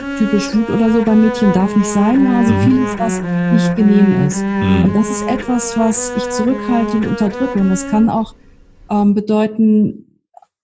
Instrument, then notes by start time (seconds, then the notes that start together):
cello
0.00 C#4
0.53 A#3
1.07 B3
1.60 G#3
2.16 G3
2.70 G#3
2.98 F#3
3.22 F3
3.77 F#3
4.33 G3
4.85 G#3
5.41 A#3
5.94 B3
6.48 G#3
7.05 A#3
7.31 B3
7.58 C#4